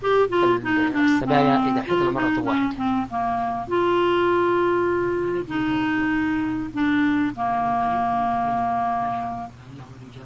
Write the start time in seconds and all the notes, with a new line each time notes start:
0.02 G4
0.29 F4
0.62 D#4
0.92 D4
1.24 C4
1.85 F4
2.14 D#4
2.42 C#4
2.76 C4
3.09 A#3
3.67 F4
5.47 D#4
6.73 D4
7.35 A#3